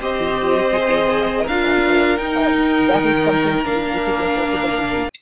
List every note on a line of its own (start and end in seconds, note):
0.00 1.46 C4
0.00 0.72 G4
0.00 1.42 C5
0.00 1.47 D#5
0.72 1.45 G#4
1.42 2.17 D4
1.42 5.08 A#4
1.42 2.17 F5
1.49 2.18 F4
2.17 2.91 D#4
2.17 3.63 D#4
2.17 3.63 G5
2.93 3.66 D#3
3.63 5.09 A#3
3.63 5.09 D4
3.63 5.09 F5